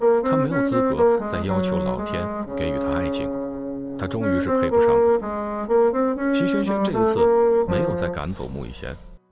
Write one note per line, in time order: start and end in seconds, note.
0.00 0.22 A#3
0.22 0.47 C4
0.50 0.70 C#4
0.70 0.95 C4
0.96 1.19 A#3
1.19 1.43 G#3
1.48 1.96 F#3
1.96 2.45 G#3
2.45 4.18 C#3
4.18 4.43 C#4
4.46 4.70 C4
4.70 5.20 A#3
5.20 5.67 G#3
5.67 5.92 A#3
5.92 6.16 C4
6.16 6.65 C#4
6.65 6.90 G3
6.93 7.15 A3
7.15 7.65 A#3
7.67 8.17 F3